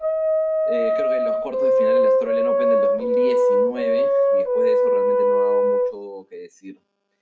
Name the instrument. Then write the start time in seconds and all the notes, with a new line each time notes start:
horn
0.00 D#5
1.51 C5
2.24 C#5
2.99 B4
3.74 C#5
4.45 B4